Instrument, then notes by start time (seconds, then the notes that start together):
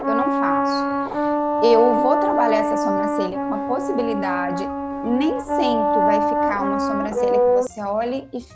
trombone
0.00 C#4
1.13 D4
3.30 C#4
5.46 D4
6.56 C#4
7.12 B3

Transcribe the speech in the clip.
Eu não faço eu vou trabalhar essa sobrancelha com a possibilidade, nem sempre vai ficar uma sobrancelha que você olhe e